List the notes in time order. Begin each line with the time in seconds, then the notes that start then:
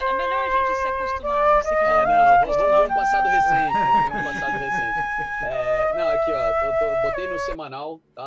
0.00 C5
1.22 D5
1.64 D#5
2.04 F5
2.46 D5
2.88 G5
3.68 A#5
4.09 G#5
5.52 D#5
5.92 E5
7.13 C#5